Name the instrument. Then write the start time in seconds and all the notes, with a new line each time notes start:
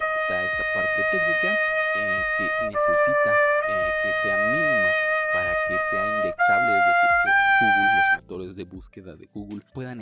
trumpet
0.00 D#5
2.73 D5
3.61 D#5
6.38 F5
7.26 G5